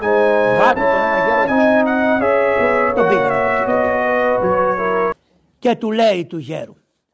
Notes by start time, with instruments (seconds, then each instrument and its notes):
0.00 tuba G#3, trombone D#4, horn C5, trumpet G#5
0.75 tuba C#4, trombone E4, horn C#5, trumpet A5
1.47 tuba C4, trombone D#4, horn D#5, trumpet G#5
1.85 trumpet F#5
2.19 tuba C#4, trombone G#4, horn C#5, trumpet E5
2.58 tuba B3
2.93 tuba A#3, trombone F#4, trumpet F#5
3.29 trumpet E5
3.65 tuba B3, trumpet D#5
4.04 horn B4
4.41 tuba F#3, trumpet C#5
4.77 trombone E4, horn A#4